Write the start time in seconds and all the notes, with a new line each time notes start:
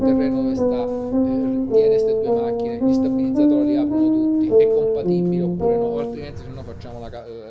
0.00 C4
0.57 B3
1.11 C4
1.70 A3
2.25 A#3
2.80 C4
3.34 D4
3.90 D#4
4.49 A3
5.03 F3
5.60 A#3